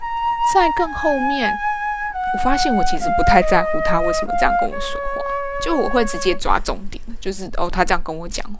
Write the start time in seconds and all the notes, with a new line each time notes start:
0.00 A#5
0.84 G#5
2.12 F#5
3.00 F5
3.39 D#5
4.26 F5
4.71 C#5